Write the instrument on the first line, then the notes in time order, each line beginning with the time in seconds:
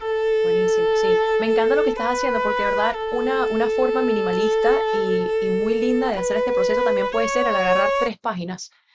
violin
0.00 A4
1.96 B4
2.93 A4
6.15 B4
7.12 C#5